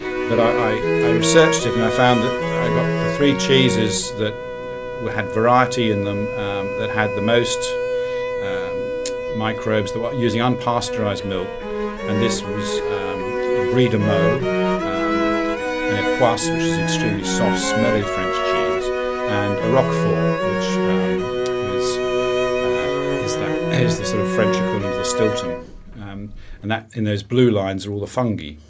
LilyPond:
<<
  \new Staff \with { instrumentName = "violin" } { \time 4/4 \tempo 4 = 75 b'4. cis''8 dis''4 cis''4~ | cis''4 dis''2.~ | dis''1~ | dis''1~ |
dis''4. cis''8 dis''8 e''4 fis''8~ | fis''8 gis''4 fis''4 e''4 dis''8~ | dis''8 cis''2 dis''4.~ | dis''2 cis''4 dis''4 | }
  \new Staff \with { instrumentName = "violin" } { \time 4/4 fis'4 gis'8 ais'8 b'2 | ais'4 b'2.~ | b'1~ | b'2. cis''8 b'8~ |
b'2 ais'8 b'4.~ | b'4. ais'8 c''8 cis''4 b'8~ | b'4. ais'4 b'4.~ | b'2~ b'8 ais'8 b'4 | }
  \new Staff \with { instrumentName = "viola" } { \time 4/4 dis'4 e'4 fis'4 gis'4 | fis'1~ | fis'1~ | fis'2~ fis'8 gis'8 ais'8 gis'8~ |
gis'8 fis'4 gis'8 fis'8 e'4 dis'8~ | dis'8 e'8 dis'8 cis'4 fis'4.~ | fis'8 gis'4 fis'2~ fis'8~ | fis'1 | }
  \new Staff \with { instrumentName = "cello" } { \time 4/4 b4 e4 b,4 e4 | fis4 b,2.~ | b,1~ | b,4. b8 ais8 gis8 g8 gis8 |
ais8 b4 e8 fis8 gis4 b8~ | b8 e4 fis8 gis8 ais4 b8~ | b8 e4 fis4 b,4.~ | b,8 cis8 dis8 e8 fis4 b4 | }
>>